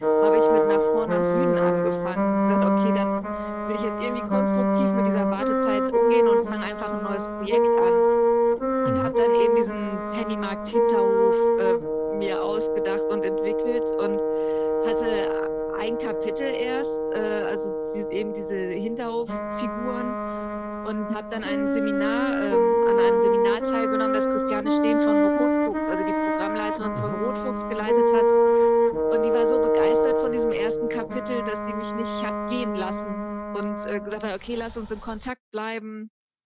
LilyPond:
\new Staff \with { instrumentName = "bassoon" } { \time 4/4 \tempo 4 = 56 dis4 f4 g4 gis4 | g4 c'8 ais8 gis4 ais4 | c'8 ais8 gis4 ais4 dis4~ | dis1~ |
dis2 gis2 | cis'4 ais4 c'4 d'4 | dis'4 gis4 ais4 dis4~ | dis4 gis2. | }